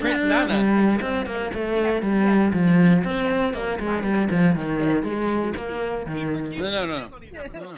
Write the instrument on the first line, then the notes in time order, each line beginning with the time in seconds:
cello
0.00 D4
0.49 G3
1.01 C4
1.25 A#3
1.54 A3
2.02 G3
2.53 F3
3.04 C4
3.53 A#3
3.79 G#3
4.03 G3
4.30 F3
4.55 D#3
5.03 G#3
5.56 A#3
6.06 D#3